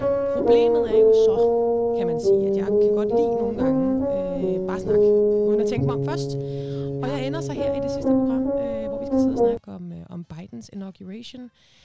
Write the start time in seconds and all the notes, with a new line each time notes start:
0.00 C#4
0.45 A#3
0.90 A3
1.34 A#3
2.23 G3
2.66 G#3
3.10 A#3
3.58 C4
4.00 C#4
4.40 F#3
4.86 G#3
5.76 C#3
7.56 C#4
8.03 C4
8.45 C#4
9.10 C4
9.36 A#3